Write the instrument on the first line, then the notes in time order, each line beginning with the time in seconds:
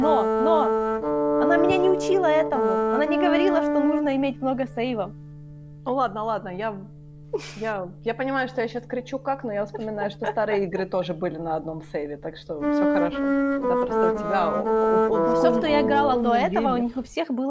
bassoon
0.00 A3
1.00 D3
2.52 A3
3.03 D4
4.04 D3
12.59 D4
13.11 C#4
13.60 B3
13.88 A3
14.13 G#3
14.63 A3
15.10 E3
15.63 A2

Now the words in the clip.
Но, но, она меня не учила этому. Она не говорила, что нужно иметь много сейвов. Ну ладно, ладно, я, я, я понимаю, что я сейчас кричу как, но я вспоминаю, что старые игры тоже были на одном сейве, так что все хорошо. Это просто у тебя... у- у- у- все, что я играла до олдскульное этого, у них у всех был